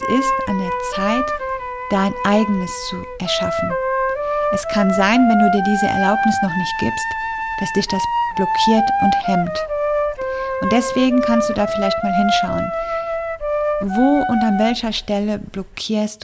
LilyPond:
\new Staff \with { instrumentName = "flute" } { \time 4/4 \tempo 4 = 130 c''4 b'4 d''4 c''8 b'8~ | b'2. e''4 | c''4 d''4 e''4 f''4 | g''2 a''2~ |
a''4 ais''4 a''4 g''4 | f''8 dis''8 d''4 c''2 | d''4 e''4 f''4 e''4~ | e''4 d''4 fis''2 | }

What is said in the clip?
ist an der Zeit, dein eigenes zu erschaffen. Es kann sein, wenn du dir diese Erlaubnis noch nicht gibst, dass dich das blockiert und hemmt. Und deswegen kannst du da vielleicht mal hinschauen. Wo und an welcher Stelle blockierst